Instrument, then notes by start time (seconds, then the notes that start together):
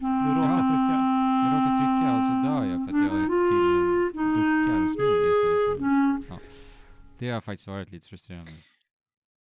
clarinet
0.00 C4
2.89 D4
3.07 D#4
3.28 F4
4.13 D#4
4.95 G#4
5.76 C#4